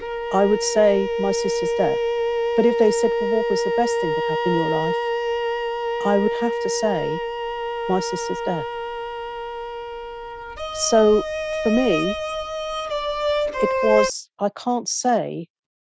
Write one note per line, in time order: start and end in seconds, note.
0.00 10.56 A#4
10.56 12.89 D#5
12.89 13.48 D5
13.53 14.10 C5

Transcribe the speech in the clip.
I would say, My sister's death. But if they said, Well, what was the best thing that happened in your life? I would have to say, My sister's death. So for me, it was, I can't say,